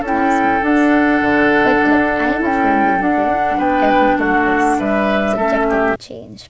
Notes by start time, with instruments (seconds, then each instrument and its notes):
0.00 bassoon C#4, clarinet E4, oboe A4, flute G5
0.61 clarinet D4, bassoon D4, flute F#5
1.21 bassoon D3
1.81 bassoon D4
2.38 bassoon C#4, clarinet E4
2.44 flute G5
2.99 clarinet D4, bassoon D4, flute F#5
3.57 bassoon B3, oboe B4, flute G5
4.17 bassoon A3, oboe F#4, flute F#5
4.78 bassoon G3, oboe B4, flute E5
5.36 bassoon A3, clarinet C#4, oboe A4
5.69 oboe G4